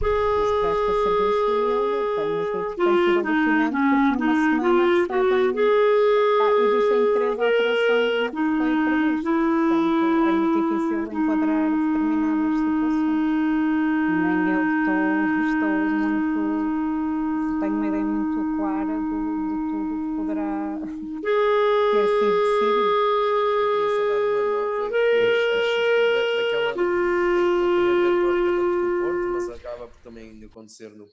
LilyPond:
\new Staff \with { instrumentName = "clarinet" } { \time 4/4 \tempo 4 = 65 gis'2. f'8 dis'8 | cis'8 dis'8 f'8 fis'8 gis'2 | ais'4 dis'4 e'2 | dis'1~ |
dis'1~ | dis'2. gis'4~ | gis'2. ais'4~ | ais'4 f'2. | }